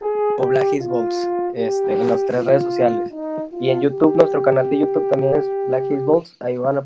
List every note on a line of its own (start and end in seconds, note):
0.01 0.39 G#4
0.39 0.78 G4
0.79 1.55 F4
1.55 2.33 G4
2.36 3.10 F4
3.10 3.49 D#4
3.51 3.89 F4
3.89 6.22 G4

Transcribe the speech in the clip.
o Black Haze Volts, este, en las tres redes sociales. Y en YouTube, nuestro canal de YouTube también es Black Haze Volts, ahí van a